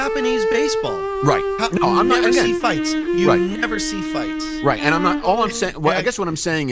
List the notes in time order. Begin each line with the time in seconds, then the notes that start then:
0.00 A4
0.85 G4
1.75 F4
2.60 D#4
3.05 F4
3.50 D#4
4.78 D4
5.22 A#3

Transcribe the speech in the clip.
Japanese baseball. right. How, No, I'm not- never again- see fights. You Right. never see fights. Right. And I'm not all I'm saying well, I guess what I'm saying